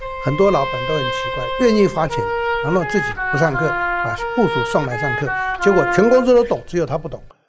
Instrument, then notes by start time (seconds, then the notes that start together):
oboe
0.00 C5
2.09 A#4
2.79 G#4
3.16 F#4
3.52 F4
4.18 A#4
4.90 G#4
5.25 F#4
5.58 F4